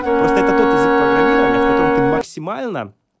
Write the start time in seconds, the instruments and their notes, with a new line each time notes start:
0.00 bassoon A#3, clarinet C#4, oboe C#5, flute F#5